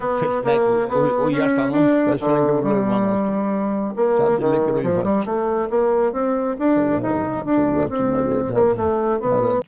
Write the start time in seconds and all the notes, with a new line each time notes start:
0.00 B3
0.44 A#3
0.88 B3
1.31 C#4
1.72 D4
2.20 D3
2.62 G3
3.96 A#3
4.39 D#3
4.82 F3
5.03 G3
5.25 A3
5.70 A#3
6.12 C4
6.59 D4
7.02 D#4
7.45 D4
7.89 C4
8.53 A#3
8.76 A3
9.20 B3